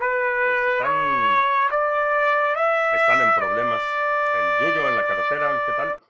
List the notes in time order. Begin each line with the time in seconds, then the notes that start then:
0.00 B4
0.83 C#5
1.70 D5
2.55 E5
3.40 D5